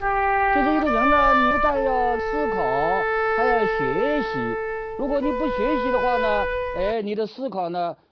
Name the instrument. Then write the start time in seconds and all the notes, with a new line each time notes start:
oboe
0.00 G4
0.85 D5
1.74 A4
5.20 B4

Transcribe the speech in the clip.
就是一个人呢，你不但要思考，还要学习。如果你不学习的话呢，哎，你的思考呢